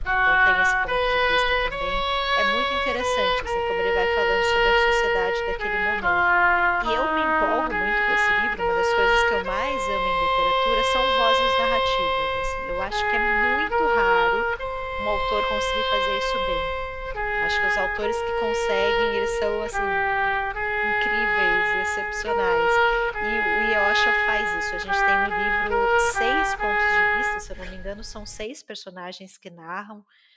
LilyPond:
\new Staff \with { instrumentName = "oboe" } { \time 4/4 \tempo 4 = 70 fis'4 b'4 cis''4. b'8 | ais'2~ ais'8 gis'8 f'4 | dis'4 gis'4 ais'4 c''4~ | c''2. gis'4 |
ais'4 c''2. | gis'4 ais'2 g'4 | gis'2 ais'4 gis'4~ | gis'4 g'8 gis'8 ais'8 g'8 gis'4 | }